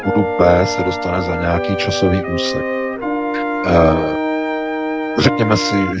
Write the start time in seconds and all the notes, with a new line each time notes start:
0.00 A#3 D4 A#4 F5
1.49 B3 G4 D5 G5
2.23 C4 C5 D#5
2.95 F4 A#4 F5
3.02 D4
3.72 D#4 G5
5.21 D4 F4 F5